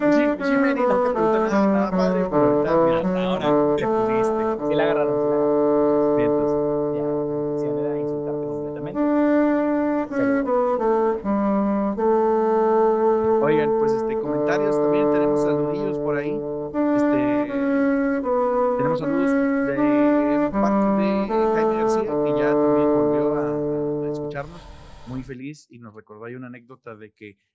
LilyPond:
\new Staff \with { instrumentName = "bassoon" } { \time 4/4 \tempo 4 = 79 d'8 cis'8 b8 a8 g8 fis8 d8 e8 | fis8 d8 a4 d2~ | d2.~ d8. d'16~ | d'4~ d'16 cis'8 b8 a8 g4 a16~ |
a2~ a8. d4~ d16~ | d2 d'4 cis'4 | b4 cis'4 d'4 g4 | a4 d2. | }